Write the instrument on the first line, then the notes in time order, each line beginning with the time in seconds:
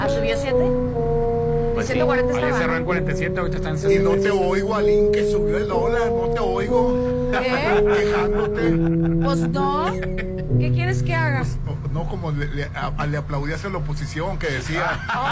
tuba
0.00 C#4
0.47 B3
0.93 A#3
1.93 B3
2.87 F#3
3.81 G3
4.74 G#3
5.71 A#3
6.68 B3
7.63 G#3
8.58 E3
9.53 F#3
10.51 B2